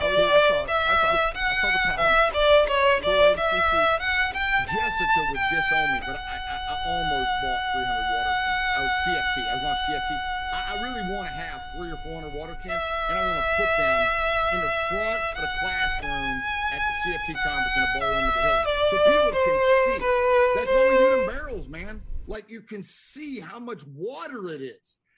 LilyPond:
\new Staff \with { instrumentName = "violin" } { \time 4/4 \tempo 4 = 90 d''4 e''4 fis''4 e''8 d''8 | cis''8 d''8 e''4 fis''8 g''8 a''4 | g''4 fis''2.~ | fis''1~ |
fis''2. e''4~ | e''2. fis''4 | gis''2 fis''4 e''4 | d''4 c''4 b'4 c''4 | }